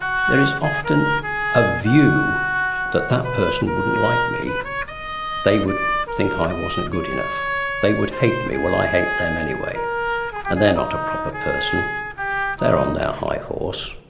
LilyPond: \new Staff \with { instrumentName = "oboe" } { \time 4/4 \tempo 4 = 148 fis'4. gis'8 ais'4 gis'4~ | gis'8 fis'2.~ fis'8 | b'4 ais'2 b'8 cis''8 | dis''2 d''4 ais'4 |
dis''4 cis''2. | c''4 gis'2. | ais'4. gis'16 g'16 gis'8 dis'4. | gis'2 g'4 dis'4 | }